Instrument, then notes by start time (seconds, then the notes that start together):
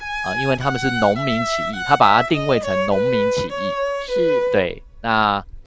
violin
0.00 G#5
0.60 F#5
1.15 E5
1.73 F#5
2.01 E5
2.33 D#5
2.62 C#5
2.90 B4
3.49 C#5
4.08 B4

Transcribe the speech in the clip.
啊、因为他们是农民起义，他把它定位成农民起义。是，对，那